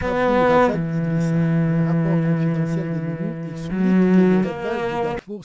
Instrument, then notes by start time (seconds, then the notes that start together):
cello
0.01 B3
0.73 E3
3.70 F#3
4.43 A#3